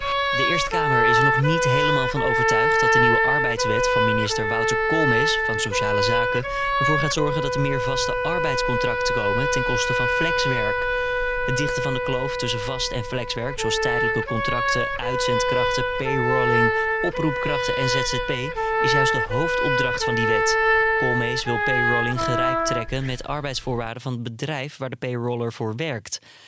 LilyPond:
\new Staff \with { instrumentName = "oboe" } { \time 4/4 \tempo 4 = 84 cis''4 a'4 b'4 a'4~ | a'4 b'4 a'2 | b'4 cis''4 b'2~ | b'1~ |
b'2. a'4 | cis''4 b'4. a'4. | b'2 a'4 b'4 | a'2 gis'4 e'4 | }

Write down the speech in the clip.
De Eerste Kamer is er nog niet helemaal van overtuigd dat de nieuwe arbeidswet van minister Wouter Koolmees van Sociale Zaken ervoor gaat zorgen dat er meer vaste arbeidscontracten komen ten koste van flexwerk. Het dichten van de kloof tussen vast en flexwerk, zoals tijdelijke contracten, uitzendkrachten, payrolling, oproepkrachten en ZZP, is juist de hoofdopdracht van die wet. Koolmees wil payrolling gelijk trekken met arbeidsvoorwaarden van het bedrijf waar de payroller voor werkt.